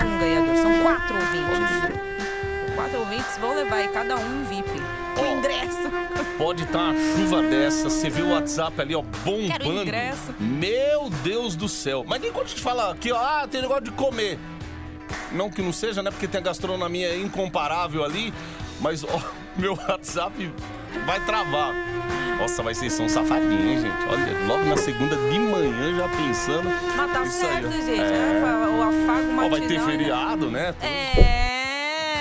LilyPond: \new Staff \with { instrumentName = "cello" } { \time 4/4 \tempo 4 = 63 e'4 f'4 g'2~ | g'4 f'2 dis'4~ | dis'8 d'8 dis'2.~ | dis'1~ |
dis'1~ | dis'2 f'2 | dis'4 f'8 g'8 gis'4 f'4~ | f'4 dis'2. | }